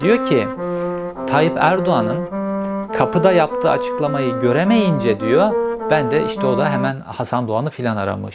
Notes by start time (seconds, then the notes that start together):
0.00 C4
0.55 F3
1.14 C3
1.74 F3
2.29 G3
2.87 A3
3.48 B3
4.03 C4
4.64 G3
5.18 C4
5.48 A#3
5.77 A3
6.34 G3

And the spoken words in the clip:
Diyor ki Tayyip Erdoğan'ın kapıda yaptığı açıklamayı göremeyince diyor ben de işte o da hemen Hasan Doğan'ı filan aramış.